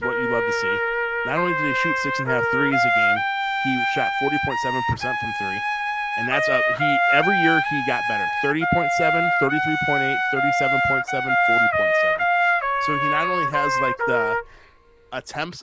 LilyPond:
\new Staff \with { instrumentName = "trumpet" } { \time 4/4 \tempo 4 = 133 ais'2. c''4~ | c''4 ais'4 f''4 g''4~ | g''2 ais''4 gis''4~ | gis''2 dis''4 f''4 |
g''4 gis''2 f''4~ | f''4 fis''2 f''4~ | f''8 fis''8 f''4 dis''4 f''4 | cis''2 c''4 ais'4 | }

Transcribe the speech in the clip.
what you love to see. Not only did he shoot six and a half threes a game, he shot 40.7% from three. And that's up. He every year he got better 30.7, 33.8, 37.7, 40.7. So he not only has like the attempts